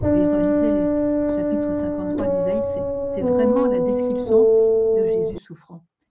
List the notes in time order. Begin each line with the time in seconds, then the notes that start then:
0.02 D4
2.17 C#4
3.21 B3
4.26 A3